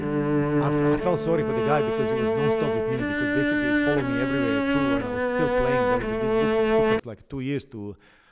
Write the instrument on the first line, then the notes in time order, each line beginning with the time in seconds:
cello
0.00 D3
0.99 A3
2.99 D4
4.00 C#4
5.00 B3
6.01 A3